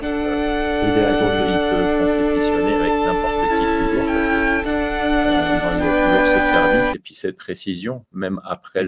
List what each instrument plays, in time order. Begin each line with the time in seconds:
0.00 viola D4, cello D4, violin A4 F#5
2.36 violin A5
3.48 cello C#4, viola E4
4.06 violin G5
4.64 cello D4, viola D4, violin F#5
5.78 cello B3, violin B4 G5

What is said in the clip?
euh c'est idéal pour il lui. Peut, il peut compétitionner avec n'importe qui toujours parce que euh, bon, il y a toujours ce service et puis cette précision, même après le